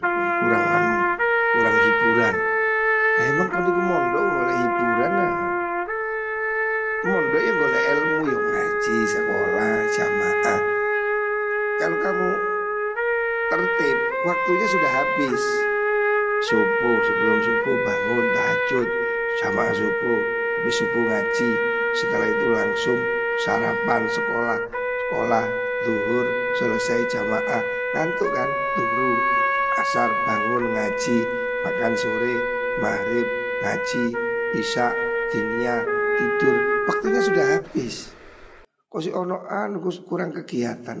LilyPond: \new Staff \with { instrumentName = "trumpet" } { \time 4/4 \tempo 4 = 51 f'4 ais'4 a'4 f'4~ | f'4 a'4 ais'4 gis'4~ | gis'2. ais'4 | c''4 gis'4 ais'4 b'4 |
ais'1~ | ais'4 b'2. | cis''2 b'2~ | b'4 ais'4. gis'4 g'8 | }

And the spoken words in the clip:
kurang anu, kurang hiburan. Emang kau niku mondok boleh hiburan nah. Mondok yang boleh ilmu yang ngaji, sekolah, jamaah. Kalau kamu tertib, waktunya sudah habis. Subuh, sebelum subuh bangun tahajud, jamaah subuh, habis subuh ngaji, setelah itu langsung sarapan sekolah, sekolah zuhur selesai jamaah, ngantuk kan, turu, asar bangun ngaji, makan sore, maghrib ngaji, isya, dinia, tidur, waktunya sudah habis. Kok si ono anu kurang kegiatan?